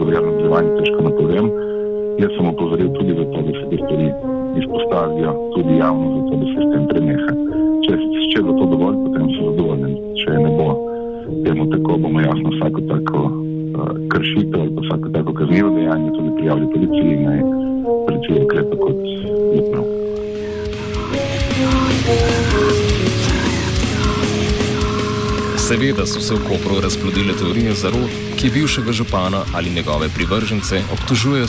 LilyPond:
\new Staff \with { instrumentName = "tuba" } { \time 4/4 \tempo 4 = 64 gis2. cis4 | cis'8 c'8 ais4 c'4 d'4 | dis'4 c'4 gis4 ais4 | dis1~ |
dis8 dis'4. d'8 c'8 ais8 gis8 | g8 gis2 cis'8 c'8 ais8 | gis8 fis4 gis2~ gis8~ | gis1 | }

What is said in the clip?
bo dogajalo v nadaljevanju, težko napovem. Jaz sem opozoril tudi za to, da se te stvari izpostavijo tudi javno, zato da se s tem preneha. Če, če bo to dovolj, potem sem zadovoljen. Če ne bo temu tako, bomo jasno vsako tako uh, kršitev ali pa vsako tako kaznivo dejanje tudi prijavili policiji in naj policija ukrepa kot je prav. Seveda so se v Kopru razplodile teorije zarod, ki bivšega župana ali njegove privržence obtožujejo